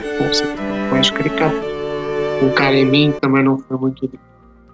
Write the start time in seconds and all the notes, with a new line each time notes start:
0.00 D4 A4 F#5
0.55 G3 B4 E5
1.09 A3 C#4 A4
1.61 D3 F#4 D5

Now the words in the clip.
com situações mais caricatas. Colocar em mim também não foi muito difícil